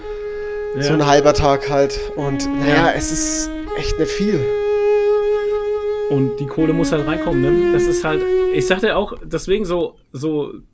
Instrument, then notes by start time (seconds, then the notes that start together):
viola
0.00 G#4
2.19 C#4
2.93 D#4
3.66 G#4
6.57 C#4
6.96 D#4
7.30 F4
8.08 F#4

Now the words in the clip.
ja. so ein halber Tag halt. Und naja, Ja. es ist echt nicht viel. Und die Kohle muss halt reinkommen, ne? Das ist halt, ich sagte ja auch, deswegen so, so,